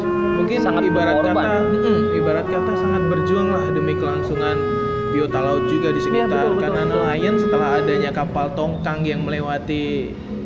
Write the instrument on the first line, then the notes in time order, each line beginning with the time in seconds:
clarinet
0.00 F4
0.52 D#4
1.48 G#4
2.43 F#4
4.31 G#4
5.27 F#4
6.69 G#4
6.90 A4
7.17 G#4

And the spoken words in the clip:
mungkin Sangat ibarat berkorban. kata Mm-mm, ibarat kata sangat berjuang lah demi kelangsungan biota laut juga di Iya, sekitar betul, betul, karena betul. nelayan setelah adanya kapal tongkang yang melewati